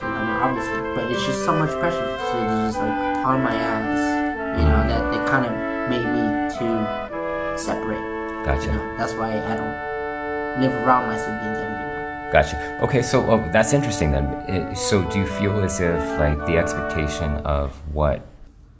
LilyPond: <<
  \new Staff \with { instrumentName = "flute" } { \time 4/4 \tempo 4 = 110 c''2 d''4 e''4 | fis''4 g''4 e''4 fis''4 | e''4 d''4 e''4 fis''4 | e''4 d''4 cis''2~ |
cis''4 fis''2.~ | fis''1~ | fis''1 | e''2 d''2 | }
  \new Staff \with { instrumentName = "oboe" } { \time 4/4 g'4 a'8 c''4 b'8 c''4~ | c''4 b'4 a'2~ | a'8 g'8 fis'4 a'2 | b'4 gis'4 a'2~ |
a'1~ | a'1~ | a'2. b'4~ | b'4 a'8 g'8 fis'2 | }
  \new Staff \with { instrumentName = "clarinet" } { \time 4/4 e'2 g'2 | a'4 d'4 e'4 d'4 | cis'4 d'4 e'4 d'4 | b4 e'2.~ |
e'4 d'2.~ | d'1~ | d'1~ | d'4 cis'4 a2 | }
  \new Staff \with { instrumentName = "bassoon" } { \time 4/4 c'8 b8 a4 g4 c'4 | b8 a8 b4 cis'4 d'4 | a4 b4 cis'4 d'4 | gis4 e4 a2~ |
a4 d2.~ | d1~ | d4 d'4. cis'8 b8 a8 | g4 a4 d2 | }
>>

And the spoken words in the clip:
to. I mean, obviously, but it's just so much pressure because they just like on my ass. You know that they kind of made me to separate. Gotcha. You know, that's why I don't live around my siblings anymore. Gotcha. Okay, so uh, that's interesting then. It, so do you feel as if like the expectation of what